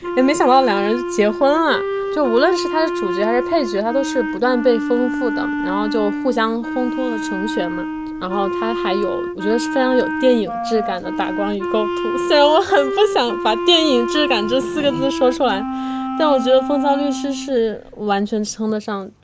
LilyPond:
\new Staff \with { instrumentName = "clarinet" } { \time 4/4 \tempo 4 = 109 f'2. g'4 | f'2. dis'4 | d'1 | dis'2. f'4~ |
f'4 dis'2 ais4 | dis'4 f'2 g'4 | f'2. e'4 | c'1 | }